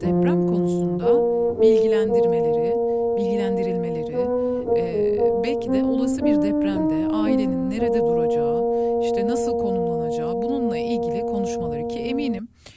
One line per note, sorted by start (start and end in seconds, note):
0.01 1.02 F3
1.02 1.54 A#3
1.57 2.08 A3
2.08 4.12 A#3
4.12 4.64 B3
4.66 4.92 A#3
4.92 5.17 G#3
5.17 5.67 A#3
5.67 6.19 C4
6.21 6.73 D4
6.75 7.25 D#4
7.25 7.77 C4
7.78 12.39 A#3